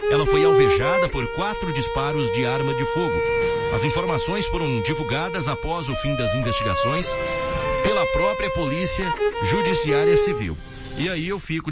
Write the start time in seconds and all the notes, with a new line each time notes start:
0.00 G#4
0.25 G4
0.80 C5
1.11 A#4
5.90 D#5
6.46 C#5
7.04 C5
9.02 A#4
9.17 G#4
9.32 A#4
9.86 G#4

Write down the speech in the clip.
ela foi alvejada por quatro disparos de arma de fogo. As informações foram divulgadas após o fim das investigações pela própria Polícia Judiciária Civil. E aí eu fico